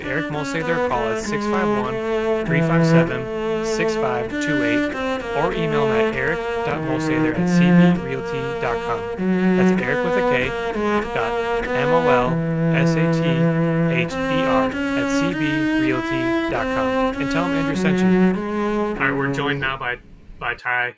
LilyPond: \new Staff \with { instrumentName = "cello" } { \time 4/4 \tempo 4 = 98 d'8 cis'8 b8 a8 gis4 a4 | e4 a2 d'4 | c'8 ais8 a4 ais4 dis4 | f4 ais2 fis4 |
b4 ais8 gis8 ais4 b4 | e2. c'4 | cis'4 dis'4 e'4 c'4 | cis'4 fis4 gis4 cis4 | }